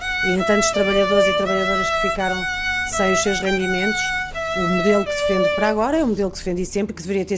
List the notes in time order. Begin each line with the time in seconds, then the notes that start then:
0.00 F#5
0.38 E5
0.73 D5
1.45 E5
2.19 F#5
2.92 E5
3.25 F#5
3.46 G5
3.59 F#5
4.34 E5
5.06 D5